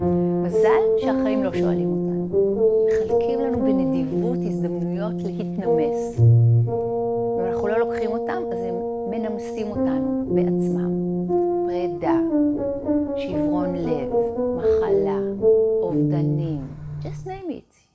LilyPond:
\new Staff \with { instrumentName = "tuba" } { \time 4/4 \tempo 4 = 117 f4 a4 c'4 f4~ | f8 g8 a4 ais4 c'4 | f2. ais4 | ais,4 ais2.~ |
ais2. c'4 | f2 f'4. e'8 | d'8 cis'8 d'8 cis'8 d'8 cis'8 b8 ais8 | b8 a8 g4 a4 d4 | }